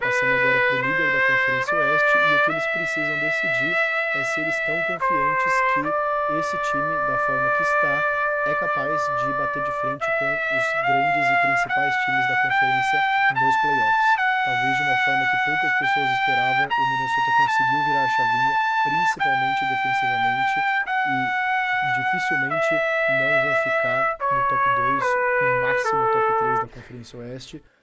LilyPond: \new Staff \with { instrumentName = "trumpet" } { \time 4/4 \tempo 4 = 72 b'4 c''4 d''4 e''4~ | e''2 c''4 d''4~ | d''1 | e''4 f''4 fis''4 g''4 |
a''4 fis''2 g''4 | ais''4 a''2 g''4~ | g''4 fis''2 e''4~ | e''4 cis''4 b'4 a'4 | }